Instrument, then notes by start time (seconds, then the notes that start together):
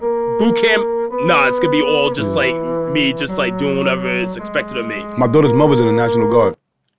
bassoon
0.00 A#3
1.09 B3
2.16 E3
3.27 F#3
4.37 G#3
5.42 A#3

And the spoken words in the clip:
boot camp, nah, it's gonna be all just Yeah. like me, just like doing whatever is expected of me. my daughter's mother's in the National Guard.